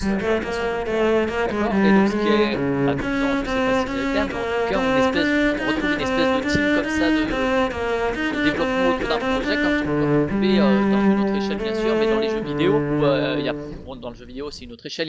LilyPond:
\new Staff \with { instrumentName = "cello" } { \time 4/4 \tempo 4 = 140 g8 a8 ais4 a4 ais8 gis8 | g4 gis4 cis4 cis'4 | c'4 cis'4 ais4 c'4 | d'4 dis'8 d'8 c'4 d'4 |
dis'4 c'4 ais4 dis'8 d'8 | c'4 ais8 c'8 d'4 d4 | g2. a4~ | a4 d2. | }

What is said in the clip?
c'est la meilleure façon de le faire. D'accord. Et donc, ce qui est amusant, je sais pas si c'est le terme, mais en tout cas, on espèce, on retrouve une espèce de team comme ça de de développement autour d'un projet comme ce qu'on peut retrouver euh, dans une autre échelle bien sûr mais dans les jeux vidéo où euh, il y a bon dans le jeu vidéo c'est une autre échelle.